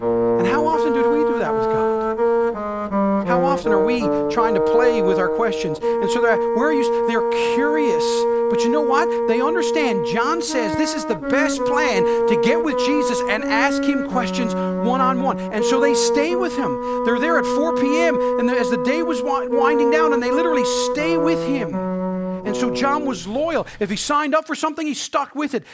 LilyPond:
\new Staff \with { instrumentName = "bassoon" } { \time 4/4 \tempo 4 = 83 ais,4 ais4 a4 ais8 gis8 | g8 f8 dis8 d8 dis2 | ais1~ | ais2~ ais8 dis'4 cis'8 |
b8 ais4 b4 cis'4 fis8~ | fis4. ais4 b4.~ | b2. ais4 | b4 e4 fis4 b,4 | }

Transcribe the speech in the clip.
And how often do we do that with god? How often are we trying to play with our questions? And so they're where are you they're curious. But you know what? They understand. John says this is the best plan to get with jesus and ask him questions one-on-one. And so they stay with him. They're there at 4 p.m and as the day was winding down and they literally stay with him and so John was loyal. If he signed up for something, he stuck with it.